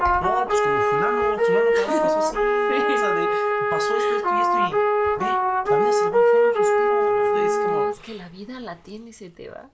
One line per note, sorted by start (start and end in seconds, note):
0.00 0.23 F4
0.23 0.46 F#4
0.49 1.37 G#4
1.37 1.85 A#4
1.86 2.33 D#4
2.35 4.23 G#4
4.23 4.71 F4
4.71 5.18 G#4
5.19 5.65 F#4
5.65 6.12 G#4
6.12 6.55 A#4
6.55 7.96 G#4